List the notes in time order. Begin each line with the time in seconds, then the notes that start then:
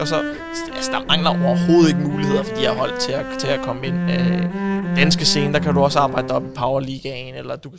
0.00 D4
0.38 E4
0.69 C4
1.08 F3
2.09 G3
2.42 A3
2.80 B3
3.10 C4
3.85 F3
4.50 G3
4.83 F3
5.23 G3
5.53 F2
5.88 C3